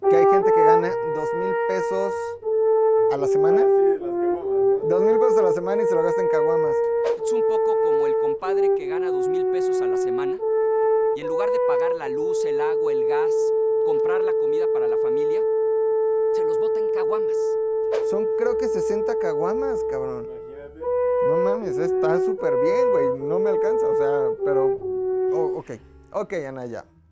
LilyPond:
\new Staff \with { instrumentName = "horn" } { \time 4/4 \tempo 4 = 75 g'8 a'8 ais'2 a'4 | g'4 f'8 g'8 a'4 ais'4~ | ais'4 a'4. g'8 fis'4~ | fis'4 a'4 b'4 a'4~ |
a'1~ | a'1~ | a'2 b'4 fis'4 | b'4 a'4. g'8 fis'4 | }